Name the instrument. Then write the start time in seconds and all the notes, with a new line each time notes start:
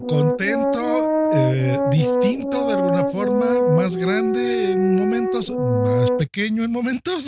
horn
0.00 B3
0.40 C#4
0.77 D#4
1.57 C#4
1.96 B3
2.37 C#4
3.15 B3
3.89 F#4
5.47 B3